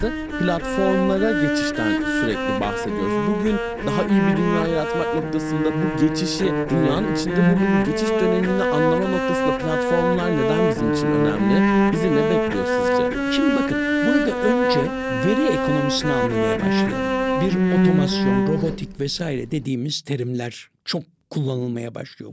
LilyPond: \new Staff \with { instrumentName = "cello" } { \time 4/4 \tempo 4 = 103 dis'8 d'8 c'4 d'4 dis'8 d'8 | c'8 ais8 gis4 ais8 gis8 g8 gis8 | ais4 dis2 d8 c8 | dis8 f8 g8 a4 b4 c'8~ |
c'8 b4 a4 d4 g8~ | g8 a4 b4 cis'4 d'8~ | d'8 b4 c'2 b8 | a8 g8 c'4 fis4 g4 | }